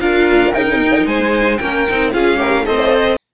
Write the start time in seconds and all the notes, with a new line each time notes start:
0.00 D4 F4 A#4 F5
0.52 D#4 G5
1.05 G#3 C5 G#5
1.57 A#3 C#4 A#4 G5
1.89 C4 D#4
2.12 C#4 F4 G#4 F5
2.36 G4 A#4
2.65 C4 A4 C5 D#5